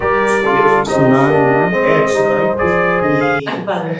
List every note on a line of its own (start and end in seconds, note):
0.00 0.86 G3
0.00 0.40 G4
0.00 0.42 A#4
0.00 0.86 D5
0.42 0.86 F4
0.42 0.85 A4
0.86 1.27 C4
0.86 1.29 D#4
0.86 1.71 G4
0.86 2.58 D#5
1.27 1.69 A#3
1.27 1.71 D4
1.69 2.12 G#3
1.69 2.13 C4
1.69 3.39 C5
2.12 2.55 G3
2.12 2.56 D#4
2.58 3.01 F3
2.58 3.39 G#4
2.58 3.01 D5
3.01 3.39 D3
3.01 3.21 D#5
3.21 3.39 F5